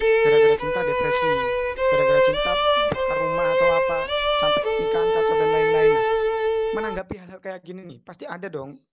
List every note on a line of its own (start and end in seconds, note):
0.00 0.57 A4
0.58 1.75 B4
1.76 2.33 C5
2.33 2.91 D5
2.93 4.08 C5
4.08 4.64 D5
4.64 6.97 A4